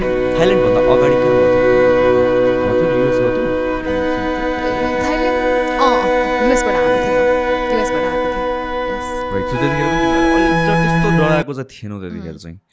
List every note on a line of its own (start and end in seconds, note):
0.00 3.83 B2
0.00 9.52 D#4
0.00 3.83 F#4
0.00 3.82 B4
3.84 9.56 B3
3.84 11.42 B4
3.84 9.53 F#5
9.53 11.42 E4
9.53 10.50 E4
9.53 11.42 G#5
10.50 11.42 E3